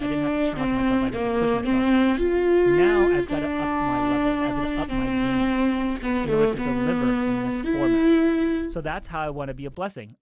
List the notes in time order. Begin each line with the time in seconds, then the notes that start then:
0.00 D4
0.56 C4
1.13 A#3
1.64 C4
2.17 F4
3.28 D4
4.88 C4
6.02 B3
6.28 A3
6.58 B3
7.64 E4